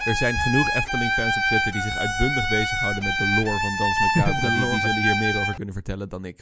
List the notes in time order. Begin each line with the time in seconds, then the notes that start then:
0.00 G#5
0.87 G5
1.72 F#5
3.02 G5
3.45 A5
4.25 G5